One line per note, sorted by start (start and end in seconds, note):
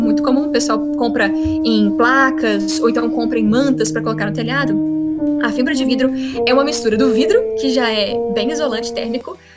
0.00 1.15 D4
1.15 3.46 D#4
3.47 4.59 D#3
4.59 5.17 D#4
5.18 5.74 D4
5.74 6.31 C4
6.34 6.92 A#3
6.92 8.07 A3
8.08 9.21 A#3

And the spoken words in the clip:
muito comum, o pessoal compra em placas ou então compra em mantas para colocar no telhado. A fibra de vidro é uma mistura do vidro, que já é bem isolante térmico,